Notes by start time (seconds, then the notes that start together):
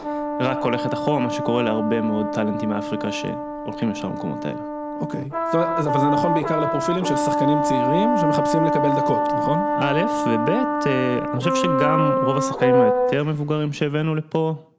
0.00 D4
5.31 E4
5.85 D4
6.44 E4
7.03 D4
11.41 C4
12.59 B3